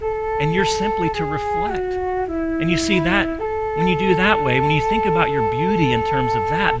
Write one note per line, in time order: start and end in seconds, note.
0.00 1.13 A4
1.13 1.69 G#4
1.69 2.25 F#4
2.27 3.39 E4
3.39 6.79 A4